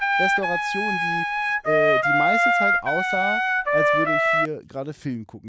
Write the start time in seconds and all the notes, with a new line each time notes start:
0.00 G5
0.42 G#5
1.64 D#5
2.02 F5
2.85 F#5
3.65 D5
4.05 E5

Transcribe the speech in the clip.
Restauration, die äh, die meiste Zeit aussah, als würde ich hier gerade Film gucken.